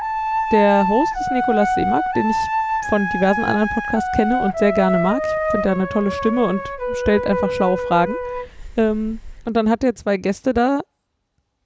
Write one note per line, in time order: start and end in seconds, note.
0.00 1.13 A5
1.13 2.12 F#5
2.12 2.82 A5
2.82 3.95 G#5
3.95 4.51 F#5
4.53 5.09 E5
5.09 5.65 D#5
5.66 6.78 C#5
6.78 8.48 B4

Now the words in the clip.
der Host ist Nikolaus Seemack, den ich von diversen anderen Podcasts kenne und sehr gerne mag. Ich finde er eine tolle Stimme und stellt einfach schlaue Fragen. Ähm, und dann hat er zwei Gäste da.